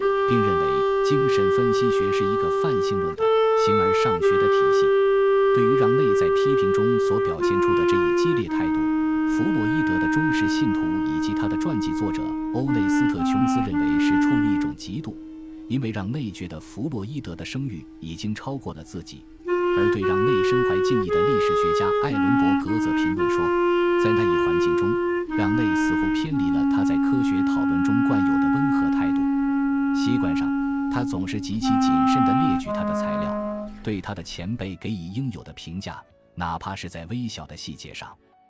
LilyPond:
\new Staff \with { instrumentName = "clarinet" } { \time 4/4 \tempo 4 = 57 g'2. a'4 | g'2. f'4 | dis'1 | d'8 c'8 d'4 dis'2~ |
dis'2~ dis'8 f'8 fis'4 | gis'4 cis'8 dis'8 f'2 | dis'4 cis'2.~ | cis'2 c'4 gis4 | }